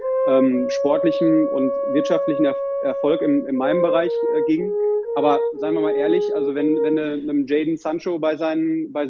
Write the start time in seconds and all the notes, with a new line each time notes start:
0.00 C5
0.51 C#5
3.54 C5
4.03 A#4
4.57 G#4
5.04 A#4
5.54 G#4
6.55 A#4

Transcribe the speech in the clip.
ähm, sportlichem und wirtschaftlichen er Erfolg im, in meinem Bereich äh, ging. Aber seien wir mal ehrlich, also wenn, wenn du einem Jaden Sancho bei seinen, bei